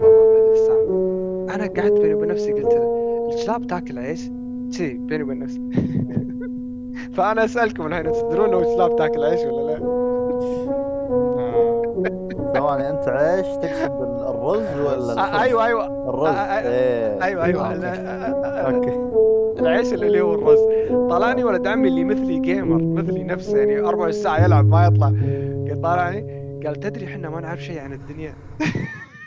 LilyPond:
\new Staff \with { instrumentName = "tuba" } { \time 4/4 \tempo 4 = 69 a4 fis4 gis4 ais4 | b1~ | b4~ b16 ais2 b8.~ | b16 cis'8 b8 ais8 fis8 cis'4.~ cis'16~ |
cis'1 | fis4 cis'8 b8 a8 b8 gis8 a8 | b4 c'4 e8 fis8 gis4 | gis,4 cis2. | }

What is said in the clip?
برا الله يجل السامع. مم. أنا قعدت بيني وبين نفسي قلت له، الكلاب تاكل عيش؟ شي بيني وبين نفسي. أيوه فأنا أسألكم الحين تدرون لو الكلاب تاكل عيش ولا لا؟ ما ثواني أنت عيش تقصد ال- الرز. ولا آه،؟ أيوه أيوه. الرز آه، آه، أيوه أيوه. آه، okay. آه، آه، آه، okay. العيش اللي هو الرز. طلعني ولد عمي اللي مثلي gamer مثلي نفسه يعني 24 ساعة يلعب ما يطلع قال طالعني قال تدري إحنا ما نعرف شيء عن الدنيا؟